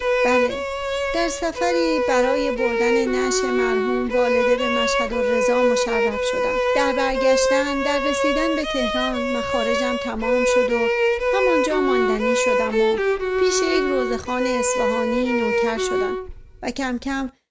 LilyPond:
\new Staff \with { instrumentName = "violin" } { \time 4/4 \tempo 4 = 118 b'4 cis''2 b'4~ | b'4 ais'4 fis'2 | b'4 cis''4 b'4. ais'8 | b'2 c''4 cis''4~ |
cis''4 dis''4 cis''2 | b'4 ais'4 b'4 fis'4 | b'4 a'8 g'8 fis'2 | b'2 ais'4 fis'4 | }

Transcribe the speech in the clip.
بله در سفری برای بردن نش مرحوم والده به مشهد و رضا مشرف شدم. در برگشتن در رسیدن به تهران مخارجم تمام شد و همانجا ماندنی شدم و پیش یک روزخان اصفهانی نوکر شدم و کم کم